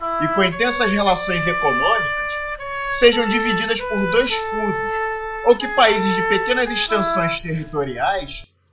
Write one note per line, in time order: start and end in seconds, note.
0.00 0.51 E4
0.51 1.03 C#5
1.04 2.58 D5
2.58 3.10 C#5
3.11 3.76 A4
3.78 4.29 B4
4.29 5.59 A4
5.59 5.85 G#4
5.85 6.63 A4
6.65 6.87 G#4
6.87 7.39 E4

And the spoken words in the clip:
e com intensas relações econômicas sejam divididas por dois fusos, ou que países de pequenas extensões territoriais